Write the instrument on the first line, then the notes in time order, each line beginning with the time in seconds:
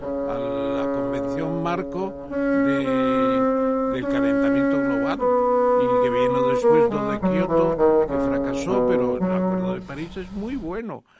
bassoon
0.00 C#3
2.28 C#4
2.83 C4
4.01 C#4
5.18 B3
6.61 A#3
6.89 G#3
7.21 F#3
7.47 E3
7.76 D#3
8.06 C#3
8.66 B2
9.19 F#3